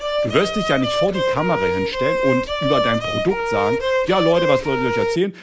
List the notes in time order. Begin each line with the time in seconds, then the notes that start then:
0.00 D5
0.29 D#5
0.82 D5
1.14 C5
1.35 A#4
1.92 C5
2.46 D5
3.00 D#5
3.29 A#4
3.80 C5
4.08 D5
4.34 C5
4.64 A#4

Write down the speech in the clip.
Du wirst dich ja nicht vor die Kamera hinstellen und über dein Produkt sagen, ja Leute, was soll ich euch erzählen?